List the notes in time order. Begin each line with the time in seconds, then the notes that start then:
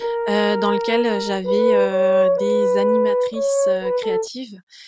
0.00 A#4
1.44 B4
1.90 C#5
2.37 B4
3.32 C#5
3.81 B4
4.02 A4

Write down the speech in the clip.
dans lequel j'avais des animatrices créatives